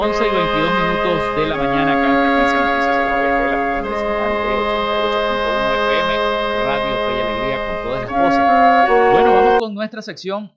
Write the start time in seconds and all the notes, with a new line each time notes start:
0.00 G#3 G#4 C5 D#5
1.52 C#4 C#5 F5
3.07 C#3
3.82 G#3 C5 D#5
8.07 C#4 C#5 F5
8.46 C4
8.83 A#3 F#4 F#5
9.24 C5